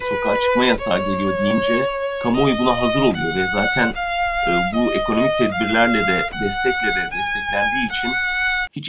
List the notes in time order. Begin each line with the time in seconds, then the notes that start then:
0.00 B4
0.78 C#5
2.34 D#5
3.14 F#5
3.95 F5
4.72 D#5
5.51 F5
6.32 F#5
7.11 G#5
7.89 F#5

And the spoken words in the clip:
sokağa çıkma yasağı geliyor deyince kamuoyu buna hazır oluyor ve zaten e, bu ekonomik tedbirlerle de destekle de desteklendiği için hiç